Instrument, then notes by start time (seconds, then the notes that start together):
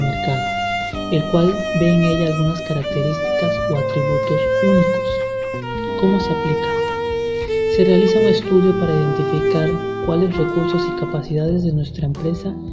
violin
0.00 F5
0.93 D#5
2.83 D5
3.75 C5
5.62 A#4
7.47 A4
8.43 G4
10.31 F4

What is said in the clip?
mercado, el cual ve en ella algunas características o atributos únicos. ¿Cómo se aplica? Se realiza un estudio para identificar cuáles recursos y capacidades de nuestra empresa